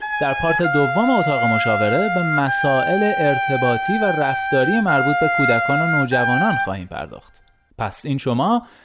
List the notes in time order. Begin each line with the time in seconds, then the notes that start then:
0.00 G#5
0.63 F5
2.46 G5
4.87 F5
6.10 G5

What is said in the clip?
در پارت دوم اتاق مشاوره به مسائل ارتباطی و رفتاری مربوط به کودکان و نوجوانان خواهیم پرداخت. پس این شما